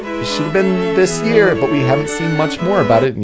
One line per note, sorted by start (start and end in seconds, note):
0.00 0.51 G#3
0.00 0.28 E4
0.00 0.53 B4
0.00 1.29 E5
0.28 0.53 D4
0.54 1.04 A3
0.54 1.05 C#4
0.54 1.03 A4
1.03 1.53 E3
1.03 1.30 B3
1.03 1.54 G#4
1.29 2.06 E4
1.29 1.54 D5
1.53 2.04 A3
1.53 2.55 A4
1.53 2.05 C#5
2.05 2.30 D4
2.05 2.57 D4
2.05 2.56 F#5
2.30 2.56 C#4
2.57 3.06 G#3
2.57 3.06 B3
2.57 3.06 B4
2.57 3.06 E5